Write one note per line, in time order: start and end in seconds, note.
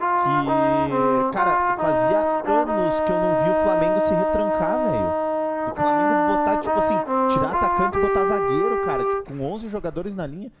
0.00 0.44 F4
0.48 0.89 D#4
0.89 1.34 C4
1.37 1.78 F4
1.78 2.44 D#4
2.45 2.66 D4
2.66 5.75 D#4
5.76 6.64 D4
6.66 7.06 D#4
7.06 7.50 C4
7.52 7.93 F4
7.93 9.25 G4